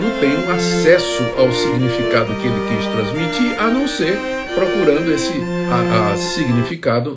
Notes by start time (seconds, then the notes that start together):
0.00 A3 C4 C5 F5
0.43 F3 F4 A4
0.89 A#3 A#4 D5
1.33 A#2 D4 F4 A#4
1.78 A#3 F4 A#4 D5
2.00 A3
2.24 G3 G4 D#5
3.11 A#3 D4 F5
3.57 D#4 G5
3.81 D4
4.01 C4 C5
4.46 A#3 F4 D5
4.90 C4 E4 C5
5.35 F3 F4 A5
6.26 F4
6.47 E4 G4